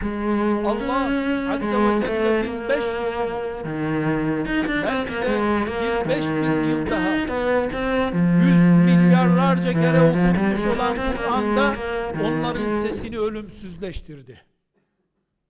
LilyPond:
\new Staff \with { instrumentName = "cello" } { \time 4/4 \tempo 4 = 148 gis2 cis'2 | gis4 a4 ais2~ | ais4 dis2 dis'8 d'8 | c'8 ais8 gis4 ais4 dis4~ |
dis4 dis'4 b4 c'4 | f1 | e4 f8 g8 gis8 ais8 c'8 ais8 | gis4 ais4 dis4 gis4 | }